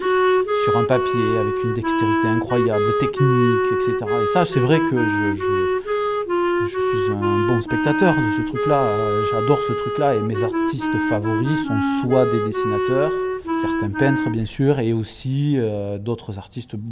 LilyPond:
\new Staff \with { instrumentName = "clarinet" } { \time 4/4 \tempo 4 = 134 fis'4 gis'4 fis'2 | e'4. fis'8 gis'4 fis'4~ | fis'4 gis'4 fis'8 e'8 dis'4 | fis'4 gis'4 f'4 fis'4 |
f'4 dis'2 gis'4~ | gis'2. fis'8 e'8 | dis'4 e'8 dis'8 cis'4 gis'4 | fis'2 e'4 dis'4 | }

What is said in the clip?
sur un papier avec une dextérité incroyable, technique, etc. Et ça, c'est vrai que je je suis un bon spectateur de ce truc-là. J'adore ce truc-là et mes artistes favoris sont soit des dessinateurs, certains peintres bien sûr, et aussi euh, d'autres artistes